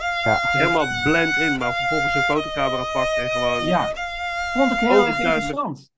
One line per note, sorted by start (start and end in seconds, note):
0.00 0.79 F5
0.79 1.58 F#5
1.60 2.35 F5
2.35 3.93 D#5
3.95 5.53 F5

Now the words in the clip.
ja, helemaal blend in, maar vervolgens een fotocamera pakt en gewoon... Ja, vond ik heel erg interessant.